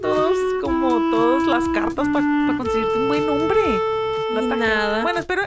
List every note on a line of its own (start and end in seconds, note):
0.00 0.63 F#4
0.63 1.94 E4
1.95 2.61 D4
2.61 5.22 A4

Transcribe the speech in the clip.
todos, como todas las cartas para conseguirte un buen hombre. No nada. Bueno, espero,